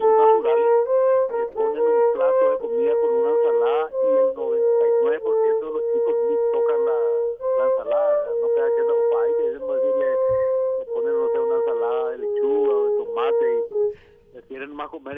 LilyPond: \new Staff \with { instrumentName = "horn" } { \time 4/4 \tempo 4 = 138 a'4 ais'4 c''4 ais'8 a'8 | ais'4 c''4 ais'2~ | ais'4 c''4 ais'2 | a'4 ais'2.~ |
ais'4 c''4 d''4 ais'4~ | ais'2 c''2~ | c''4 ais'2. | gis'2 ais'4. gis'8 | }